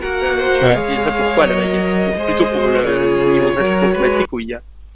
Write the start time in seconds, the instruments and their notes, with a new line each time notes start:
0.00 cello A#3, viola F#4, violin A#4 F#5
0.37 violin C5
0.70 cello G#3, viola G#4, violin C#5 F5
1.41 cello F#3, viola A#4, violin D#5
2.15 cello G#3, viola G#4, violin C5
2.52 viola F#4
2.83 cello C#3, viola F4, violin G#4 C#5
3.57 cello F#3, viola F#4, violin A#4
3.92 cello G#3, violin B4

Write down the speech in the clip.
Euh, tu utiliserais pourquoi la baguette? Pour, Plutôt pour le niveau réchauffement climatique ou IA